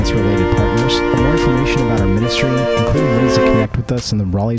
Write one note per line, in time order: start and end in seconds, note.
0.00 2.20 A#2
0.00 2.20 D4
0.00 2.92 F4
0.00 2.20 A#4
2.20 2.93 A#3
2.20 2.94 A#3
2.20 2.93 D5
2.92 3.65 A3
2.92 3.65 C4
2.92 3.65 F#4
2.92 3.65 C5